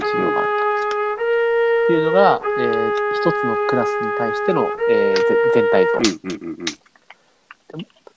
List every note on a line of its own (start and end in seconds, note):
0.01 1.17 G#4
1.17 2.37 A#4
2.43 4.78 G#4
4.78 5.98 A#4